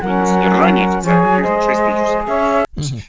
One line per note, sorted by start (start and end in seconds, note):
0.00 1.02 F#3
0.00 1.05 C#4
0.00 1.02 A#4
0.00 1.02 F#5
1.02 1.23 F3
1.02 2.65 G#4
1.02 1.42 C#5
1.02 1.41 G#5
1.23 1.43 F#3
1.41 2.27 G#3
1.41 2.24 C5
1.41 2.23 D#5
2.26 2.65 C#4
2.26 2.65 C#5
2.26 2.65 E5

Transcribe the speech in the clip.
были на содержании, официально признано 6 тысяч всего Мгм.